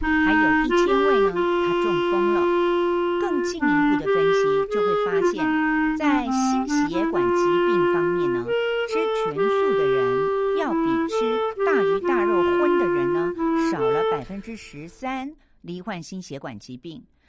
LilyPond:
\new Staff \with { instrumentName = "clarinet" } { \time 4/4 \tempo 4 = 135 dis'4. f'8 g'4 f'4~ | f'1 | d'4 g'4. gis'4 g'16 f'16 | dis'4. d'8 c'4 d'8 e'8 |
f'2. ais'4 | a'4 g'2. | e'4 a'4 g'4 f'4~ | f'2 e'4 a'4 | }